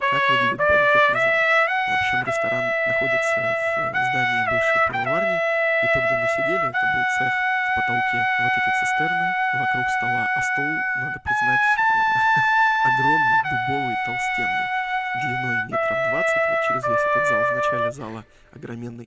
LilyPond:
\new Staff \with { instrumentName = "trumpet" } { \time 4/4 \tempo 4 = 107 cis''4 d''4 e''4 fis''4 | e''2. fis''4 | e''8. g''16 e''2. | fis''1~ |
fis''1 | gis''4 a''2. | fis''1 | e''2 d''2 | }